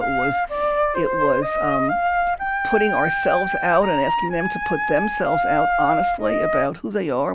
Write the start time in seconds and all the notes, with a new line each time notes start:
0.00 F5
0.49 D5
0.94 C5
1.41 D#5
1.88 F5
2.39 G5
3.81 A#5
4.29 G#5
5.23 F5
6.18 D#5